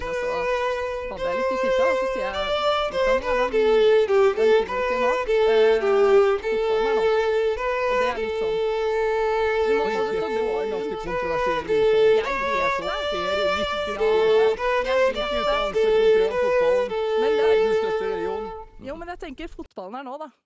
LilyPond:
\new Staff \with { instrumentName = "violin" } { \time 4/4 \tempo 4 = 103 b'2 c''2 | d''4 c''8 b'8 a'4 g'8 a'8 | b'4 a'4 g'4 a'4~ | a'4 b'4 a'2~ |
a'2. b'4 | a'4 cis''4 d''2 | a'4 b'8 c''8 d''4 a'4 | b'4 a'2. | }